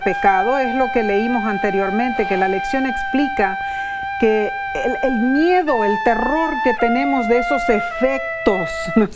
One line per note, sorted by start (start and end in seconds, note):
0.00 5.66 G5
5.66 6.78 A5
6.78 7.90 F5
7.90 9.04 E5